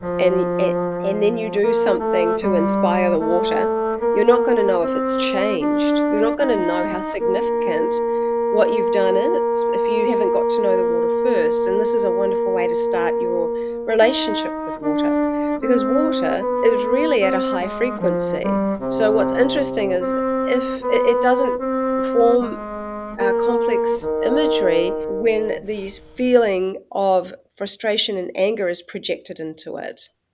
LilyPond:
\new Staff \with { instrumentName = "bassoon" } { \time 4/4 \tempo 4 = 75 f2 ais8 a8 g4 | a4 ais4 c'4 d'4 | dis'4 ais2.~ | ais1~ |
ais4. dis'4 d'4 c'8~ | c'8 b4 c'8 gis8 f8 g8 c8~ | c4 c'4 b4 c'4 | gis4 ais4 dis2 | }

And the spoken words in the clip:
and it, and then you do something to inspire the water, you're not going to know if it's changed. You're not going to know how significant what you've done is if you haven't got to know the water first. And this is a wonderful way to start your relationship with water because water is really at a high frequency. So, what's interesting is if it doesn't form uh, complex imagery when the feeling of frustration and anger is projected into it